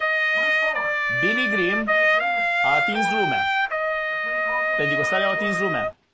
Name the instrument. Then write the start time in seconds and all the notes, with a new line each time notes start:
trumpet
0.00 D#5
0.74 D5
1.86 D#5
2.20 F5
2.94 G5
3.70 D#5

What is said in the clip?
Went forth. Billy Graham Billy Graham is a atins lumea. the Pentecostal. Pentecostalii au atins lumea.